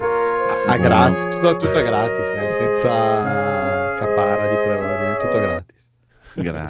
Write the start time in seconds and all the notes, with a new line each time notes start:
0.00 A#3 F4 A#4 C#5
0.38 C5
0.80 F3 G#4 C#5
1.60 F#3 A#4 D#5
2.37 G#3 G#4 C5
3.22 C#3 C#5 F5
3.61 C#4
3.98 G#3 C5 D#5
4.80 C#4 C#5 E5
5.19 B3 D#5